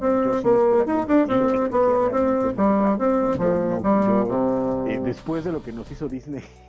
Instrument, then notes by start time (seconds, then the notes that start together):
bassoon
0.00 C4
0.43 A#3
0.85 D#4
1.07 D4
1.27 C4
1.71 B3
2.11 C4
2.57 G3
2.98 C4
3.38 F3
3.83 G3
4.28 C3